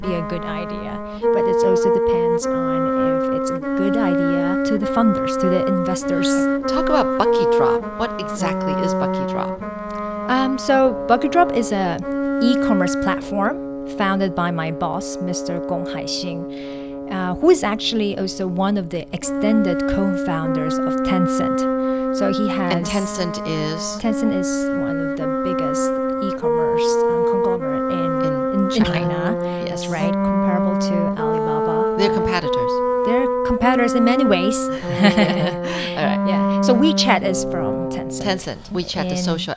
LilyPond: \new Staff \with { instrumentName = "bassoon" } { \time 4/4 \tempo 4 = 50 gis4 ais4 c'4 cis'4 | c'4 cis'8 c'8 ais8 gis8 fis4 | gis4 cis4 cis'4 cis4~ | cis1 |
cis'4 c'2 gis4 | cis'4 c'4 ais4 c'4 | f4 g4 a4 b4 | c'4 f4 g4 c4 | }